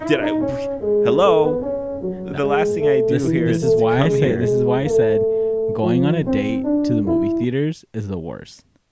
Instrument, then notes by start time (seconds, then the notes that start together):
tuba
0.00 E4
0.21 D#4
0.40 C#4
0.81 G#3
1.24 A3
1.43 B3
1.61 C#4
2.01 F#3
2.41 G#3
2.79 A3
3.23 E3
3.61 A3
4.02 G#3
4.23 F#3
4.40 G#3
4.84 A3
5.82 F3
6.25 C4
6.64 D4
7.06 E4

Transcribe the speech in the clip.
Did I? Hello. The last thing I do this, here this is to why I come say here. this is why I said going on a date to the movie theaters is the worst.